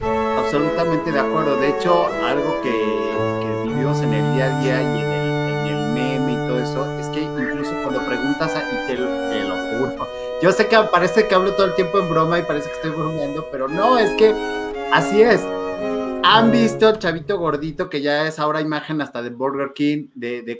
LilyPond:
<<
  \new Staff \with { instrumentName = "violin" } { \time 4/4 \tempo 4 = 114 e''2 cis''4. d''8 | e''8 d''8 cis''2 fis''4~ | fis''1~ | fis''2~ fis''8 e''8 fis''4 |
g''4 fis''2 dis''4~ | dis''1~ | dis''2 gis''4 fis''4 | f''4 dis''2 cis''4 | }
  \new Staff \with { instrumentName = "horn" } { \time 4/4 cis''4 b'4 a'2 | b'4 a'2.~ | a'1~ | a'1 |
b'4 cis''2 b'4~ | b'1~ | b'2 gis'2~ | gis'4 ais'4 gis'8 fis'8 f'4 | }
  \new Staff \with { instrumentName = "saxophone" } { \time 4/4 a'4 e'2 fis'4 | e'2. d'4~ | d'1~ | d'1~ |
d'4 cis'2 fis'4~ | fis'1~ | fis'2 dis'2 | cis'2 c'4 gis4 | }
  \new Staff \with { instrumentName = "double bass" } { \time 4/4 a4 gis4 a4 gis8 fis8 | gis4 a4 a,4 d4~ | d1~ | d2 d'4 cis'4 |
b4 ais2 b4~ | b1~ | b2 c'2 | cis'4 fis4 gis4 cis4 | }
>>